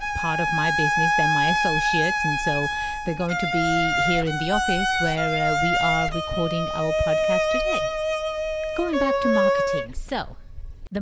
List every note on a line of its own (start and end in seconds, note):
0.00 3.28 G#5
3.28 4.22 F5
4.26 5.16 F#5
5.16 6.10 F5
6.11 8.92 D#5
8.92 9.86 C#5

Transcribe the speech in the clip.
part of my business. They're my associates. And so they're going to be here in the office where uh, we are recording our podcast today. Going back to marketing. So the